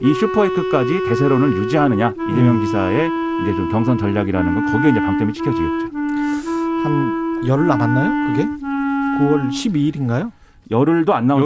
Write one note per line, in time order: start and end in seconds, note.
0.00 2.14 F#4
2.15 4.29 E4
4.30 5.35 D4
5.35 5.88 E4
5.89 6.42 D4
6.42 7.49 E4
7.52 8.58 D4
8.58 9.65 C#4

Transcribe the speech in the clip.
이 슈퍼위크까지 대세론을 유지하느냐 이재명 음. 지사의 이제 좀 경선 전략이라는 건 거기에 이제 방점이 찍혀지겠죠. 한 열흘 남았나요? 그게 9월 12일인가요? 열흘도 안 남았죠.